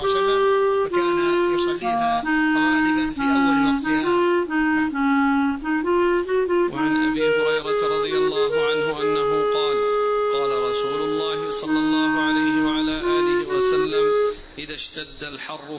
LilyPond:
\new Staff \with { instrumentName = "clarinet" } { \time 4/4 \tempo 4 = 134 g'2 f'2 | ais4 dis'2 cis'4~ | cis'8 dis'8 f'4 dis'4 cis'4~ | cis'8 dis'8 f'4 fis'8 f'8 dis'4 |
ais'4 gis'4 fis'8 gis'8 ais'4 | gis'1~ | gis'2 dis'2~ | dis'4 f'4 fis'4 gis'4 | }